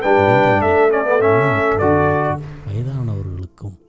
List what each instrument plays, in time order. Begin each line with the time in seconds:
0.00 tuba G3, trombone D4, horn B4, trumpet G5
0.60 tuba A3, horn A4, trumpet E5
0.90 trombone C#4, trumpet D5
1.04 trombone B3
1.21 trombone C#4, trumpet E5
1.78 tuba D3, trombone F#4, trumpet D5